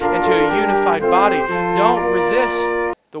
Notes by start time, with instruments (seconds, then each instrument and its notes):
0.00 tuba A#3, saxophone D4, flute F4, trumpet A#4
0.24 tuba A3
0.49 tuba G3, flute G4
0.98 tuba A3, saxophone C4, flute F4, trumpet C5
1.22 flute G4
1.47 tuba F3, saxophone F4, flute A4
1.94 tuba A#3, flute A#4, trumpet D5